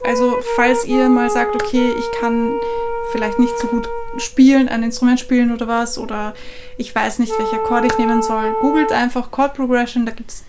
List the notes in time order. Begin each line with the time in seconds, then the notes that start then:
0.00 B4
0.42 A#4
0.85 G#4
1.73 A#4
4.28 B4
7.26 A4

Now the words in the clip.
Also falls ihr mal sagt, okay, ich kann vielleicht nicht so gut spielen, ein Instrument spielen oder was, oder ich weiß nicht, welche Akkorde ich nehmen soll, googelt einfach Chord Progression, da gibt es